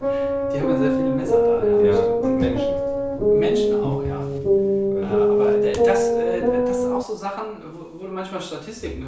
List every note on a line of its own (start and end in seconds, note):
0.01 0.62 C#4
0.62 1.26 C4
1.28 1.60 A#3
1.60 1.92 G#3
1.93 2.22 A#3
2.22 2.54 C4
2.54 3.18 C#4
3.19 3.83 G#3
3.83 4.44 C#3
4.44 5.08 G3
5.09 5.73 G#3
5.76 6.40 A#3
6.41 7.03 B3